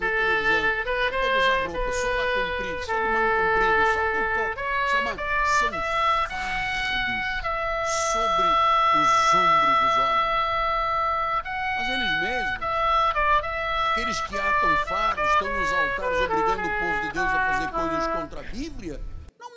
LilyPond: \new Staff \with { instrumentName = "oboe" } { \time 4/4 \tempo 4 = 105 a'4. b'8 c''4 b'4~ | b'4 a'2. | cis''4 d''4 e''4 fis''4~ | fis''4 e''2.~ |
e''1 | fis''2 e''4 d''8 e''8~ | e''4 d''4 e''8 d''8 cis''4 | b'8 a'8 gis'4 fis'4 e'4 | }